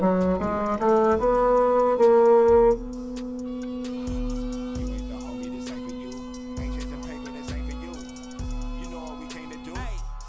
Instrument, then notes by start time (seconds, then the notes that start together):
bassoon
0.00 F#3
0.38 G#3
0.79 A3
1.18 B3
1.97 A#3
2.75 B3